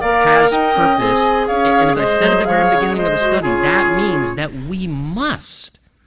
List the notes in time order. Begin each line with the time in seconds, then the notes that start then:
0.00 A#3 A#4 D5 F5
0.50 D#4 D#5 G5
0.74 C#4
0.97 C4 G#4 G#5
1.47 C#4 C#5 F5
1.94 G#3 C5 D#5
2.20 F#3
2.45 F3 C#5 F5
2.71 C#3
2.79 F#5
2.94 G#3 C5 D#5
3.20 F#4
3.41 C#3 F4 G#4 C#5